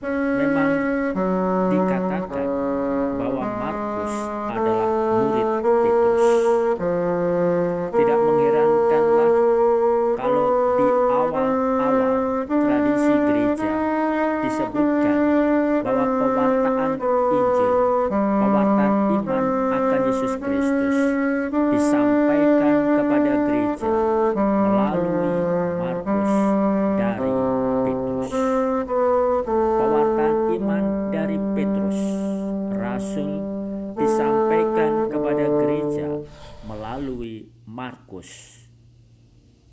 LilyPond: \new Staff \with { instrumentName = "bassoon" } { \time 4/4 \tempo 4 = 53 cis'4 fis4 cis4 gis4 | a4 ais4 f4 ais4~ | ais4 b4 c'4 d'4 | dis'4 d'4 c'4 b4 |
g4 c'4 cis'4 d'4~ | d'4 a8 g8 f4 g4 | c4 c'8 b8 a4 g4~ | g2 a4 d4 | }